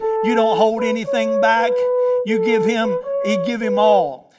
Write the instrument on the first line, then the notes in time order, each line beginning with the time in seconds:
horn
0.00 A4
0.76 B4
1.04 C#5
1.56 B4
2.27 A4
2.80 B4
3.03 C#5
3.60 B4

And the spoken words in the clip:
You don't hold anything back. You give Him, He give Him all.